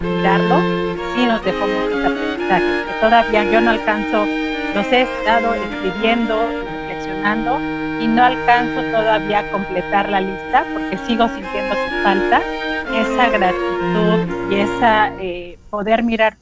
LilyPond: <<
  \new Staff \with { instrumentName = "oboe" } { \time 4/4 \tempo 4 = 126 c''2 cis''4 dis''4 | f''8 fis''8 gis''4 g''4 gis''4 | g''2. f''4~ | f''2 g''2~ |
g''1~ | g''1 | gis''2 g''4 f''8 dis''8 | cis''4 c''4 ais'2 | }
  \new Staff \with { instrumentName = "violin" } { \time 4/4 a'2 ais'4 gis'4~ | gis'4 ais'2.~ | ais'2 c''2 | ais'1~ |
ais'1~ | ais'1 | c''4 ais'2 c''4~ | c''8 ais'4 a'8 f'2 | }
  \new Staff \with { instrumentName = "viola" } { \time 4/4 f'2. dis'4 | cis'8 dis'8 f'4 dis'4 f'4 | dis'1 | d'8 c'8 d'4 dis'2~ |
dis'1~ | dis'1~ | dis'4 f'4 dis'4 c'4 | f'4.~ f'16 dis'16 cis'2 | }
  \new Staff \with { instrumentName = "cello" } { \time 4/4 f2 ais4 c'4 | cis'4 d'4 dis'4 d'4 | dis'4. d'8 c'8 ais8 gis4 | ais8 gis8 ais4 dis2~ |
dis1~ | dis2 dis'4 cis'4 | c'4 d'4 dis'4 a4 | ais4 f4 ais,2 | }
>>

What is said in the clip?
mirarlo, sí nos dejó muchos aprendizajes que todavía yo no alcanzo, los he estado escribiendo y reflexionando y no alcanzo todavía a completar la lista porque sigo sintiendo que falta esa gratitud y esa eh, poder mirar